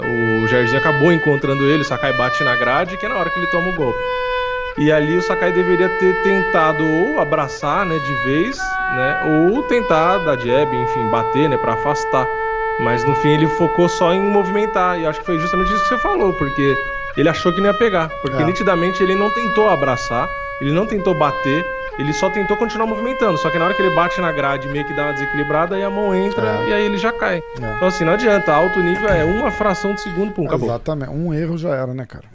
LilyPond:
\new Staff \with { instrumentName = "oboe" } { \time 4/4 \tempo 4 = 63 a'4. cis''8 d''4 cis''4 | b'4 a'2. | cis''4 fis'4 b'4 a'4~ | a'1 |
d''4 cis''4 dis''4 cis''4~ | cis''2 c''4 gis'4 | c''2 gis'4 ais'4~ | ais'4 gis'2. | }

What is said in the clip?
O Jairzinho acabou encontrando ele, o Sakai bate na grade, que é na hora que ele toma o golpe. E ali o Sakai deveria ter tentado ou abraçar, né, de vez, né, ou tentar dar jab, enfim, bater, né, para afastar. Mas no fim ele focou só em movimentar, e acho que foi justamente isso que você falou, porque ele achou que não ia pegar, porque É. nitidamente ele não tentou abraçar, ele não tentou bater, ele só tentou continuar movimentando, só que na hora que ele bate na grade meio que dá uma desequilibrada, aí a mão entra É. e aí ele já cai. É. Então assim, não adianta, alto nível é uma fração de segundo, pum, acabou. Exatamente. Um erro já era, né, cara?